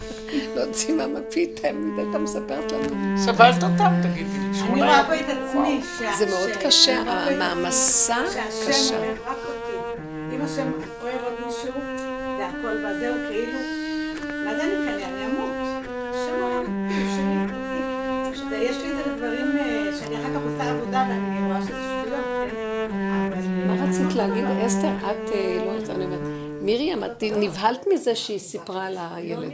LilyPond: \new Staff \with { instrumentName = "cello" } { \time 4/4 \tempo 4 = 72 a2 gis4 a8 g8 | f4 g4 c'4 f'4 | e'8 d'8 c'8 ais8 a4 ais4 | dis4 ais4 c'4 d'4 |
dis'4 d'4 c'4 b4 | g4 c'4 cis'4 d'4 | d4 g4 c'8 b8 a8 g8 | fis4 g4 a4 d4 | }